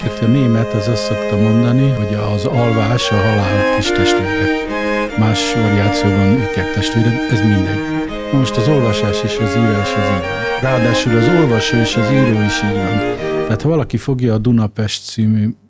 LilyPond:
<<
  \new Staff \with { instrumentName = "violin" } { \time 4/4 \tempo 4 = 141 dis''1~ | dis''2 f''4 g''4 | gis''4 f''4 g''4 gis''4 | f''2. g''4~ |
g''2. dis''4~ | dis''2 f''2 | g''4 gis''4 f''4 g''4 | f''8 g''16 gis''16 g''4 f''4 dis''4 | }
  \new Staff \with { instrumentName = "violin" } { \time 4/4 c''1~ | c''2 cis''2 | c''4 ais'2 c''4 | ais'1~ |
ais'2. c''4~ | c''2 cis''2~ | cis''4 c''4 ais'2 | c''4 ais'4. gis'8 g'4 | }
  \new Staff \with { instrumentName = "viola" } { \time 4/4 gis'1~ | gis'2. ais'4 | dis'4 f'4 dis'2 | d'2. dis'4~ |
dis'1 | gis'1 | ais'4 dis'4 f'4 dis'8 d'8 | dis'2 d'4 ais4 | }
  \new Staff \with { instrumentName = "cello" } { \time 4/4 gis1~ | gis2 cis'4 ais4 | c'4 d'4 dis'4 gis4 | ais2. dis'4~ |
dis'2 dis4 gis4~ | gis2 cis'4 c'4 | ais4 c'4 d'4 dis'4 | gis4 ais4 ais,4 dis4 | }
>>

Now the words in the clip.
Hát a német az azt szokta mondani, hogy az alvás a halál kis testvére. Más variációban ikertestvére, ez mindegy. Na most az olvasás és az írás az így van. Ráadásul az olvasó és az író is így van. Tehát ha valaki fogja a Dunapest című